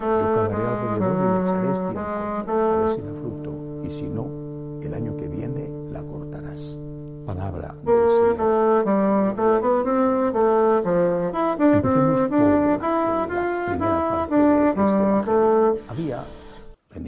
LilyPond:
\new Staff \with { instrumentName = "bassoon" } { \time 4/4 \tempo 4 = 122 a4 gis4 fis2 | gis4 a4 d2~ | d1~ | d1 |
ais4 a4 g4 a8 b8 | c'4 a4 f4 e'8 d'8 | c'4 d'4 e'4 f'4 | e'4 d'4 g4 a4 | }